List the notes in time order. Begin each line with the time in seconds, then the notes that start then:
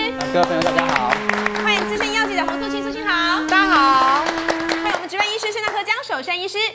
0.00 C4
0.96 G#3
1.96 C#4
2.94 D#4
3.96 E4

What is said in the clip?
啊，各位朋友大家好。欢迎资深医药记者洪素清，素卿好。大家好。欢迎我们值班医师肾脏科江守山医师。